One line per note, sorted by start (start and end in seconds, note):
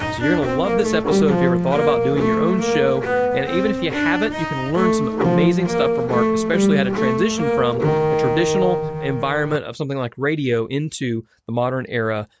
0.00 0.20 D#4
0.20 0.42 D4
0.44 0.64 C4
0.64 0.84 A#3
0.84 1.05 A3
1.09 1.28 G3
1.28 1.72 F3
1.73 2.17 A#3
2.19 2.59 A3
2.59 3.02 A#3
3.05 3.46 B3
3.46 3.89 C4
3.93 4.31 D4
4.31 4.74 D#4
4.75 5.19 A3
5.23 5.65 F3
5.65 6.09 A#3
6.11 6.51 A3
6.51 6.94 G3
6.96 7.38 A3
7.38 7.81 A#3
7.83 9.56 D#3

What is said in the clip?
So you're going to love this episode if you ever thought about doing your own show, and even if you haven't, you can learn some amazing stuff from Mark, especially how to transition from a traditional environment of something like radio into the modern era